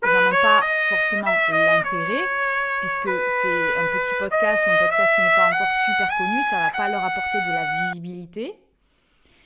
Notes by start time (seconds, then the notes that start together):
0.02 B4
0.31 C#5
0.61 D#5
1.26 E5
1.52 D#5
1.84 C#5
3.06 B4
4.30 D#5
4.91 E5
5.52 F#5
6.09 G#5
6.73 F#5